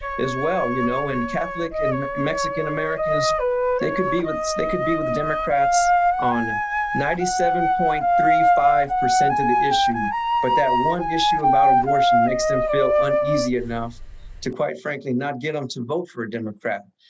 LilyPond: \new Staff \with { instrumentName = "flute" } { \time 4/4 \tempo 4 = 142 cis''1 | dis''8 cis''2~ cis''8 dis''4 | b'4 cis''4 dis''2~ | dis''4 f''4. fis''8 gis''4~ |
gis''4 fis''2 f''4~ | f''4 fis''4 gis''4 g''8 gis''8 | ais''2 gis''4 g''4 | f''4 dis''4 d''2 | }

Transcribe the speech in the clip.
as well, you know, and Catholic and Mexican Americans, they could be with they could be with Democrats on 97.35% of the issue, but that one issue about abortion makes them feel uneasy enough to quite frankly not get them to vote for a Democrat.